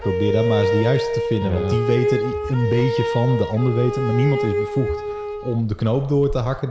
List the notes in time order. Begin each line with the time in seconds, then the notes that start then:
0.00 A#4
1.51 G#4
2.53 A#4
3.55 G#4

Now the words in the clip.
probeer daar maar eens de juiste te vinden. Ja. Want die weet er een beetje van, de ander weet het, maar niemand is bevoegd om de knoop door te hakken.